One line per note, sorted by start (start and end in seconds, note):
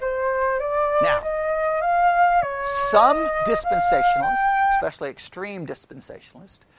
0.00 0.59 C5
0.59 1.20 D5
1.21 1.81 D#5
1.81 2.41 F5
2.41 3.00 C#5
3.00 3.60 D#5
3.63 4.21 F5
4.21 4.82 G5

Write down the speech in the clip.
Now, some dispensationalists, especially extreme dispensationalists,